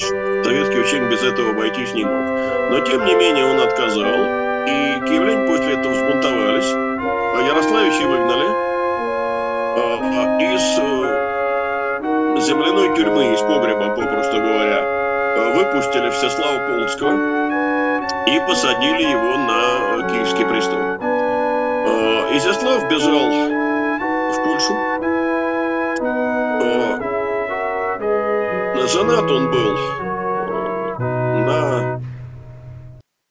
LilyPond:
<<
  \new Staff \with { instrumentName = "trumpet" } { \time 4/4 \tempo 4 = 60 d''2 e''4 f''4 | g''4 e''2 f''8 g''8 | gis''2. f''4 | fis''2 f''2~ |
f''4 fis''8 gis''8 a''4 gis''4 | fis''4 gis''2 fis''8 gis''8 | a''4 gis''4 fis''4 e''4 | dis''4 cis''2 b'4 | }
  \new Staff \with { instrumentName = "horn" } { \time 4/4 b'2 c''2 | d''4 c''2 ais'4 | c''4 cis''4 dis''4 cis''4 | ais'4 c''4 cis''2~ |
cis''4 a'8 b'8 cis''4. b'8 | a'4 b'4 a'2 | b'2~ b'8 a'8 gis'8 ais'8 | b'2 ais'4 fis'4 | }
  \new Staff \with { instrumentName = "trombone" } { \time 4/4 g'2. a'4 | g'2. f'4~ | f'2 dis'4 gis'4 | fis'8 f'8 dis'4 gis'2~ |
gis'4 fis'2 f'4 | cis'4 d'4 e'4 d'8 e'8 | fis'4 e'4 dis'4 e'8 fis'8 | gis'2 fis'8 e'8 dis'4 | }
  \new Staff \with { instrumentName = "tuba" } { \time 4/4 g2 c'8 b8 a4 | b4 c'2 cis'8 dis'8 | f'4 ais4 c'4 cis'4 | dis'4 gis4 cis'2~ |
cis'4 d'4 cis'8 b8 cis'4 | fis4 b4 cis'4 d'4 | dis'4 e'4 b4 cis'4 | gis8 fis8 e8 cis8 fis4 b,4 | }
>>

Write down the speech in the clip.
Советский учебник без этого обойтись не мог. Но, тем не менее, он отказал, и киевляне после этого взбунтовались. Ярославичи выгнали из э, земляной тюрьмы, из погреба, попросту говоря, Э, выпустили Всеслава Полцкого и посадили его на э, Киевский престол. Э, Изяслав бежал в Польшу. Женат он был на